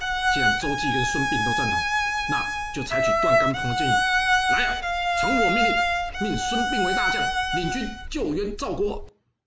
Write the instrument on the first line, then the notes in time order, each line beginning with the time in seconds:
violin
0.00 F#5
0.62 G#5
2.90 E5
3.53 F#5
4.82 F5
6.13 F#5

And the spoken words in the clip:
既然周忌跟孙膑都赞同，那就采取段干鹏的建议，来呀，传我命令，命孙膑为大将，领军救援赵国。